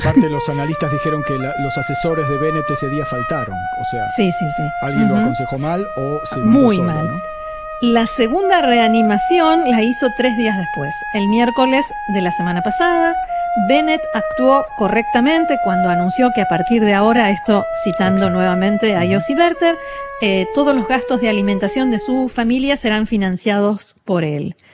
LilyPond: \new Staff \with { instrumentName = "flute" } { \time 4/4 \tempo 4 = 86 ais'4 d''4 f''4 d''4 | dis''4 fis''4 f''2 | dis''1 | f''4 fis''4 gis''2 |
ais''4 gis''4 fis''4 f''4 | dis''4 gis''4 f''4 fis''4 | gis''4 e''2. | cis''4 a'4 b'4 gis'4 | }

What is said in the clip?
Sí, aparte los analistas dijeron que los asesores de Bennett ese día faltaron. O sea, sí, sí, sí. alguien lo aconsejó mal o se mandó Muy solo, mal. ¿no? La segunda reanimación la hizo tres días después, el miércoles de la semana pasada. Bennett actuó correctamente cuando anunció que a partir de ahora, esto citando nuevamente a Yossi Berter, eh, todos los gastos de alimentación de su familia serán financiados por él,